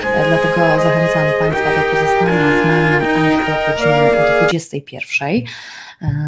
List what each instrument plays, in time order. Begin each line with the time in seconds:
0.00 double bass G#3, cello G#4, horn C5, trumpet G#5
0.77 trumpet D#5
1.51 double bass D#4, cello G4, horn A#4, trumpet G5
2.25 double bass D4, cello F4, trumpet G#5
3.00 cello D#4, double bass D#4, trumpet G5
3.42 cello A#4, horn D#5
3.76 double bass A#3, horn D5, trumpet F5
4.13 cello G#4